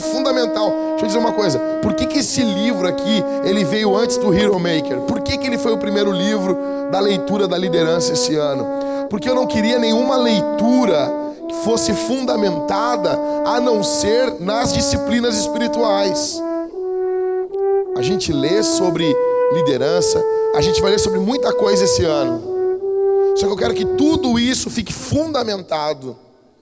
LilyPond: \new Staff \with { instrumentName = "horn" } { \time 4/4 \tempo 4 = 79 dis'2. cis'4~ | cis'4 b4 cis'2~ | cis'2 b4 cis'4 | d'2. e'4 |
d'2. cis'4 | d'4. e'8 fis'4 g'8 fis'8 | e'4 b'4 a'2 | b'4 e'8 fis'8 g'4 fis'4 | }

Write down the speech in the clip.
fundamental. Deixa eu dizer uma coisa. Por que, que esse livro aqui, ele veio antes do Hero Maker? Por que, que ele foi o primeiro livro da leitura da liderança esse ano? Porque eu não queria nenhuma leitura fosse fundamentada a não ser nas disciplinas espirituais. A gente lê sobre liderança, a gente vai ler sobre muita coisa esse ano. Só que eu quero que tudo isso fique fundamentado